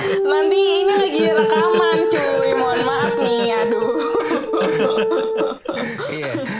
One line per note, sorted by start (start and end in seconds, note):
0.00 1.10 G4
1.10 2.21 A4
2.21 4.43 A#4
4.44 5.56 A4